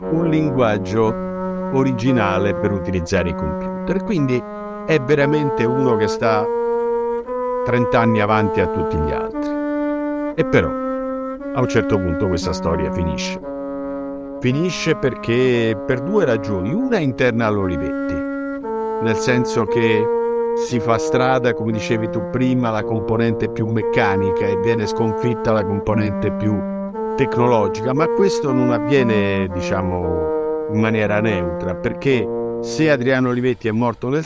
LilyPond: \new Staff \with { instrumentName = "bassoon" } { \time 4/4 \tempo 4 = 58 fis,4 fis4 f4 fis4 | gis4 a4 ais4 b4 | a4 d'4 c'4 cis'4 | fis4 cis4 gis4 cis4~ |
cis4 cis'4 a4 ais4 | dis4 f4 ais,4 ais4 | a4 g4 a4 ais8 d'8 | g8 f8 dis4 f4 ais,4 | }